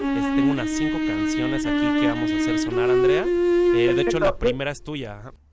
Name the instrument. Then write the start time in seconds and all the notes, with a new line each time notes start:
viola
0.00 C#4
0.56 D#4
1.64 D4
2.14 D#4
2.71 F#4
3.22 F4